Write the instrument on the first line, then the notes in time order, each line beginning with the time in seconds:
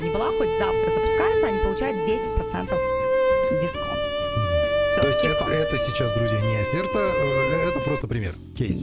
violin
0.00 A4
2.67 C5
3.73 D5
6.40 C5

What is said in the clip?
ни была, хоть завтра запускается, они получают 10% дисконт все, То есть это, это сейчас, друзья, не оферта, э, это просто пример, кейс.